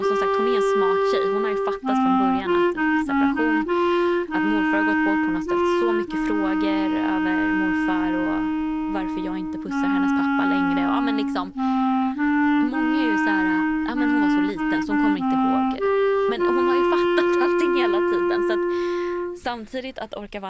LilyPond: \new Staff \with { instrumentName = "clarinet" } { \time 4/4 \tempo 4 = 99 g'2. c'4 | f'8 dis'8 cis'8 dis'8 f'4 dis'4~ | dis'4 f'4 dis'2~ | dis'1 |
cis'2. c'4 | d'4 dis'2 d'4 | dis'8 d'8 c'4 g'4 f'4~ | f'1 | }